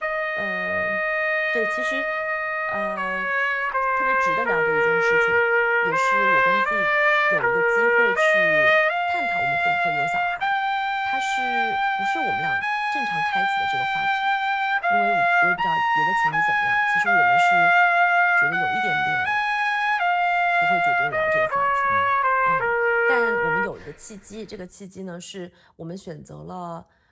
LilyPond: \new Staff \with { instrumentName = "trumpet" } { \time 4/4 \tempo 4 = 81 dis''1 | cis''4 c''4 ais'2 | c''4 d''4 ais'4 dis''4 | f''2 g''2~ |
g''4 gis''4 g''2 | f''4 ais''4 gis''4 f''4~ | f''4 fis''4 gis''4 f''4~ | f''8 dis''8 cis''4 c''8 ais'4. | }